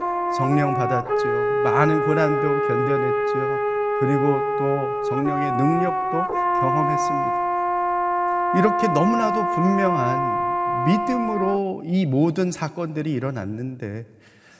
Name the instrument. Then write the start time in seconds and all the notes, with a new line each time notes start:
trombone
0.00 F4
0.50 F#4
1.08 G#4
5.24 F#4
6.31 F4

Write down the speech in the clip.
성령 받았죠. 많은 고난도 견뎌냈죠. 그리고 또 성령의 능력도 경험했습니다. 이렇게 너무나도 분명한 믿음으로 이 모든 사건들이 일어났는데